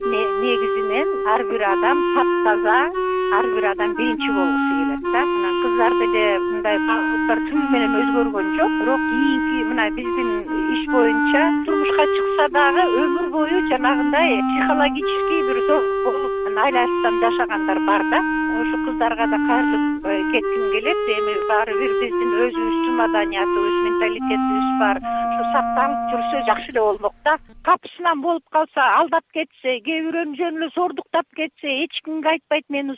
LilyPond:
\new Staff \with { instrumentName = "clarinet" } { \time 4/4 \tempo 4 = 72 g'2 f'4. fis'8~ | fis'8 f'16 dis'16 cis'4 f'2 | dis'4 cis'4 dis'2 | f'8 dis'8 d'4 g'4 f'4 |
dis'8 d'8 c'4 g'2 | f'4 dis'2 d'4 | dis'8 g'8 gis'4 g'8 f'8 e'4 | f'4 c'4 ais2 | }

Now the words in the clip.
Негизинен ар бир адам таптаза ар бир адам биринчи болгусу келет да. Анан кыздар деле мындай баалуулуктар түбү менен өзгөргөн жок. Бирок кийинки мына биздин иш боюнча турмушка чыкса дагы өмүр бою жанагындай психологический бир зорлук болуп айласыздан жашагандар бар да ушул кыздарга да кайрылып э, кетким келет. Эми баары бир биздин өзүбүздүн маданиятыбыз менталитетибиз бар. Ушу сакталып жүрсө жакшы эле болмок да. Капысынан болуп калса алдап кетсе кээ бирөөнү жөн эле зордуктап кетсе эч кимге айтпайт мени